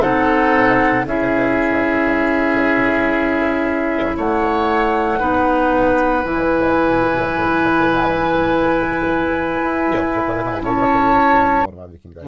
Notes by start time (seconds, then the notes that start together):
0.00 C4 D#4 A4 F#5
1.06 C#4 E4 G#4 E5
4.16 A3 C#5 F#5
5.19 B3 D#4 B4
6.23 E3 E4 G#5
9.62 E4
10.62 C#4 C#5 A5